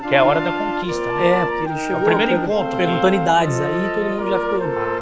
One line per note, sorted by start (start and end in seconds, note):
0.00 0.85 D4
0.00 1.70 F4
0.00 0.85 F5
0.00 0.83 A5
0.86 1.68 A#3
0.86 1.07 C4
0.86 1.68 D5
1.07 1.49 A5
1.49 1.65 A#5
1.65 2.50 D#4
1.65 2.48 A#4
1.65 2.48 G5
1.74 2.10 D#4
2.10 2.51 D4
2.48 3.33 A3
2.48 3.32 C5
2.48 3.37 F5
2.55 3.35 C4
3.34 4.19 F3
3.34 5.01 F4
3.34 4.17 A4
3.34 4.20 D#5
4.17 5.01 A#3
4.17 4.58 A#4
4.17 4.59 D5
4.59 5.01 A4
4.59 5.01 C5